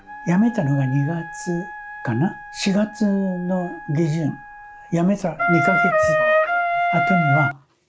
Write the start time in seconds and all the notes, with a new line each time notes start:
0.00 G#5
5.38 F5
5.91 D#5
6.46 F5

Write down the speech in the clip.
辞めたのが2月かな ?4 月の下旬。辞めた2ヶ月 後には